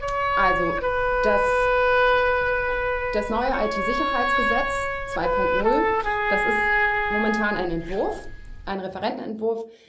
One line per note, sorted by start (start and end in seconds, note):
0.00 0.81 C#5
0.81 3.52 B4
3.52 5.19 C#5
5.22 5.63 B4
5.63 6.03 A4
6.03 7.70 G#4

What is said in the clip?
Also das, das neue IT-Sicherheitsgesetz 2.0, das ist momentan ein Entwurf, ein Referentenentwurf,